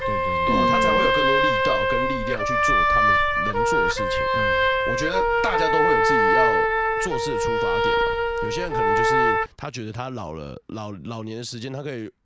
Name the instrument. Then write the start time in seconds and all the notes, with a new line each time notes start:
oboe
0.00 C5
2.38 D5
3.53 A#4
3.96 C5
5.12 A#4
5.51 A4
7.09 A#4
8.69 A4